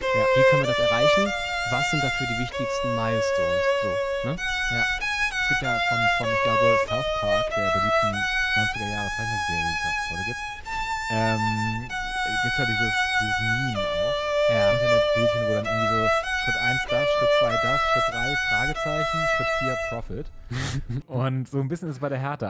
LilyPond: \new Staff \with { instrumentName = "violin" } { \time 4/4 \tempo 4 = 96 c''4 d''4 f''2 | cis''2. fis''4 | gis''8 fis''8 f''4 cis''4 dis''4 | e''4 fis''4 gis''2~ |
gis''4 a''2 fis''4~ | fis''2 d''2~ | d''4 e''4 fis''4 d''4 | e''4 fis''4 e''2 | }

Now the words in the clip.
Ja. Wie können wir das erreichen? Was sind dafür die wichtigsten Milestones? So, ne? Ja. Es gibt ja von, von, ich glaube, South Park, der beliebten 90er Jahre Zeichentrickserie, die es ja auch bis heute gibt, ähm, gibt es ja dieses, dieses Meme auch. Ja. Internetbildchen, wo dann irgendwie so Schritt 1 das, Schritt 2 das, Schritt 3 Fragezeichen, Schritt 4 Profit. Und so ein bisschen ist es bei der Hertha.